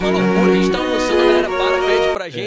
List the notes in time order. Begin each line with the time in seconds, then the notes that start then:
0.00 F#3 C#4 F#4 A#4
0.73 B3 D#4 D#5
1.07 F4 G#4
1.44 A#3 F#4 A#4 C#5
1.80 D#5